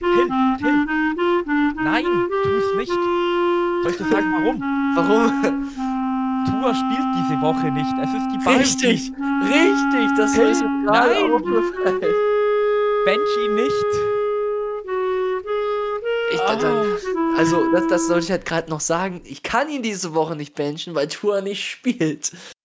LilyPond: \new Staff \with { instrumentName = "clarinet" } { \time 4/4 \tempo 4 = 105 f'8 c'8 d'8 dis'8 f'8 d'8 dis'8 f'8 | g'4 f'2 dis'4 | cis'2 c'2~ | c'1 |
cis'2.~ cis'8 dis'8 | f'8 fis'8 gis'2.~ | gis'2 fis'4 gis'4 | ais'4 gis'8. fis'16 e'2 | }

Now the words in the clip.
Till, Till. Nein, tu's nicht. Soll ich dir sagen, warum? Warum? Tua spielt diese Woche nicht. Es ist die Week. richtig, richtig, das Till, ist mir gerade aufgefallen. Bench ihn nicht. Ich, dann, Ah. also, das, das sollte ich halt gerade noch sagen. Ich kann ihn diese Woche nicht benchen, weil Tua nicht spielt.